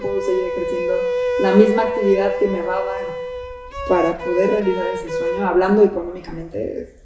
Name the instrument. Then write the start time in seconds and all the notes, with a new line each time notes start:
violin
0.00 B4
3.71 C#5
4.19 B4
4.61 A#4
5.07 B4